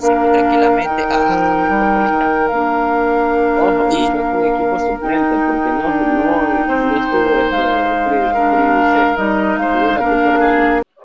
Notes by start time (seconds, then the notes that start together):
0.00 A#3 D4 A#4 F5
0.83 D#3 D#4 G5
1.27 F3
1.68 G3
2.10 D#3
2.48 A#3 D4 F5
5.01 D#4 G5
5.84 D4
6.67 C4 C5
7.10 A#3
7.50 G#3 F5
8.34 D4 A#4
9.16 G3 D#4 D#5
9.56 G#3 C5 F5
9.99 A#3 D4 A#4
10.39 G#4